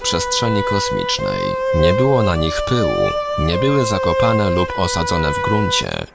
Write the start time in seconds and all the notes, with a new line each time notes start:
0.00 B4
1.18 C5
2.34 D5
3.51 C5
4.68 B4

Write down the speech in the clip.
przestrzeni kosmicznej. Nie było na nich pyłu, nie były zakopane lub osadzone w gruncie,